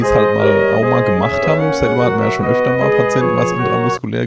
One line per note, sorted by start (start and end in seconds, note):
0.00 0.40 G#3
0.00 0.36 G#4
0.00 0.40 C5
0.00 1.22 D#5
0.39 0.80 G3
0.39 0.79 A#4
0.39 0.80 C#5
0.80 1.17 G#3
0.80 1.58 G#4
0.80 1.21 C5
1.17 1.37 C#4
1.17 1.98 C#5
1.17 1.59 E5
1.41 1.61 B3
1.58 1.80 A#3
1.58 1.98 C#4
1.58 2.19 F#5
1.80 2.00 G#3
1.98 2.39 F#3
1.98 2.78 F#4
1.98 2.36 A#4
2.20 2.40 E5
2.36 2.79 B3
2.36 3.56 B4
2.36 3.20 D#5
2.80 3.20 G#3
2.80 3.58 G#4
3.20 3.60 F3
3.20 3.97 C#5
3.58 3.97 F#3
3.58 3.97 F#4
3.58 3.97 A#4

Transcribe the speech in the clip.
es halt mal auch mal gemacht haben. Selber hat man ja schon öfter mal Patienten was intramuskulär